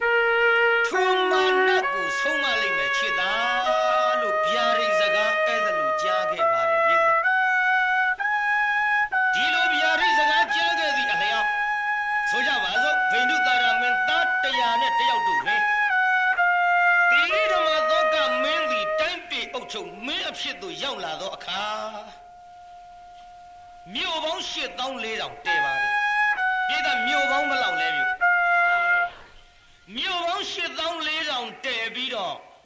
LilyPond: \new Staff \with { instrumentName = "trumpet" } { \time 4/4 \tempo 4 = 66 ais'4 fis'4 cis''2 | dis''2. e''4 | fis''4 gis''4 fis''4 a''8 gis''8~ | gis''2 fis''2 |
ais''4 gis''8 fis''8 f''4 dis''4~ | dis''4 f''2.~ | f''1 | gis''4 fis''2 f''4 | }